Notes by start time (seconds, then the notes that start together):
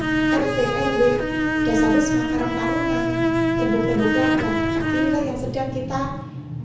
0.00 D#4
0.40 G#4
1.19 D#4
2.39 E4
3.99 D#4
4.41 E4
4.81 D#4